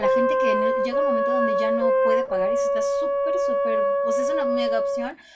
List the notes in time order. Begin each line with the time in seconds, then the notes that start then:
0.00 C5
0.90 C#5
1.80 C5
2.28 C#5